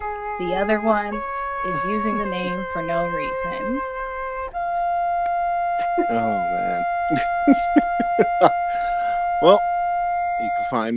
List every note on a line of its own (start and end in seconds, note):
0.00 1.11 G#4
1.11 2.24 C#5
2.24 4.50 C5
4.53 10.73 F5